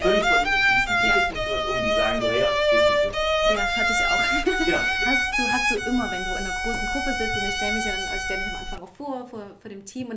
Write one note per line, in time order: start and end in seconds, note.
0.01 0.22 D#5
0.22 0.44 F5
0.44 0.86 G5
0.86 1.31 F5
1.34 2.20 D#5
2.20 3.09 D5
3.13 3.56 D#5
3.56 4.45 F5
4.45 5.32 F#5
5.32 5.77 G#5
5.77 8.77 F#5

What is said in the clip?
völlig vor dir verschließen. Wie Ja. gehst du mit sowas um? Die sagen so, her, hier ist die Tür. Ja, hatte ich auch. Genau. Hast du, hast du immer, wenn du in einer großen Gruppe sitzt und ich stelle mich ja dann, ich stelle mich am Anfang auch vor, vor, vor dem Team und